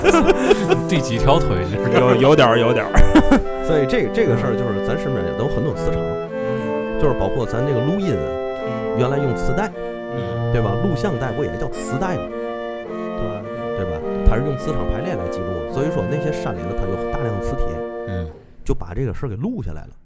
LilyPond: <<
  \new Staff \with { instrumentName = "clarinet" } { \time 4/4 \tempo 4 = 105 g'2 a'4 g'4 | c''4 d''4 e''4 d''4~ | d''2 e''4 c''4~ | c''4 d''4 e''2 |
f''4 d''2.~ | d''8 dis''16 f''16 dis''8 d''4 dis''4 d''8~ | d''8 dis''2 d''4 c''8~ | c''4 d''2. | }
  \new Staff \with { instrumentName = "horn" } { \time 4/4 d'4 e'4 fis'4 d'4 | a'4 g'2.~ | g'2 gis'4 a'4~ | a'4 g'2 a'4~ |
a'4 f'2.~ | f'1~ | f'8 g'4 f'2~ f'8~ | f'1 | }
  \new Staff \with { instrumentName = "horn" } { \time 4/4 b4. c'4. b4 | e'4 d'4 c'4 b4~ | b2. c'8 d'8 | e'4 d'4 c'2~ |
c'4 ais2.~ | ais8 c'4 ais4 f4 ais8~ | ais4. c'4. ais4 | a4 ais2. | }
  \new Staff \with { instrumentName = "double bass" } { \time 4/4 g8 fis8 e4 d4 g4 | a4 b4 c'4 g4~ | g2 e4 a4~ | a4 b4 c'4 a4 |
f4 ais4 ais,4. ais8~ | ais8 a4 ais4 a4 ais8~ | ais8 g4 a4 ais4 f8~ | f4 ais2. | }
>>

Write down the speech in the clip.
你第几条腿？有有点儿有点儿，所以这这个事儿就是咱身边也都有很多磁场，嗯。就是包括咱这个录音啊，嗯。原来用磁带，嗯，对吧？录像带不也叫磁带吗，对对对吧？它是用磁场排列来记录，所以说那些山里头它有大量磁铁，嗯就把这个事儿给录下来了。